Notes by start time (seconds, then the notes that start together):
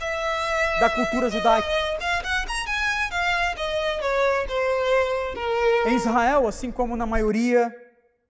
0.00 E5
1.30 D#5
2.00 F5
2.23 F#5
2.48 A#5
2.66 G#5
3.10 F5
3.57 D#5
4.01 C#5
4.48 C5
5.34 A#4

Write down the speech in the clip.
da cultura judaica. Em Israel, assim como na maioria